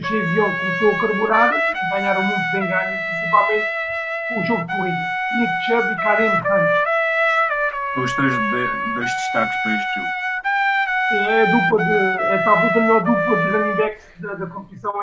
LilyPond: \new Staff \with { instrumentName = "trumpet" } { \time 4/4 \tempo 4 = 138 cis''2. d''8 e''8 | fis''2 e''2~ | e''2~ e''8. fis''4~ fis''16~ | fis''4.~ fis''16 e''4 d''4 e''16~ |
e''4~ e''16 d''8 cis''2~ cis''16~ | cis''8. fis''2.~ fis''16 | g''4 fis''4 g''4 fis''4 | e''2 d''2 | }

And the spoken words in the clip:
Chezion, começou a carburar e ganharam muito bem ganho, principalmente com o jogo de corrida. Nick Chubb e Karim Hunt são os dois, dois destaques para este jogo. Sim, é a dupla de. É talvez a melhor dupla de running backs da, da competição